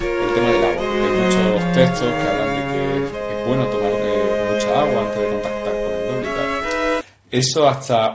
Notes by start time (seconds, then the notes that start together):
0.00 A#3 F4 A#4 C#5
0.76 G#3 F#4 C5 D#5
1.14 F#3
1.55 F3 G#4 C#5 F5
1.94 D#3
2.35 C#3
3.09 G#3 C5 D#5
6.23 C#4 C#5 E5
6.63 D#4 B4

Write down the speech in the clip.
el tema del agua, porque hay muchos textos que hablan de que es, bueno tomar eh, mucha agua antes de contactar con el doble y tal. Eso hasta...